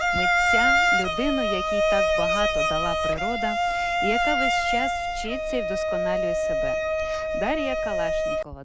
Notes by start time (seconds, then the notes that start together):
0.00 F5
1.04 D#5
3.17 F5
5.28 D#5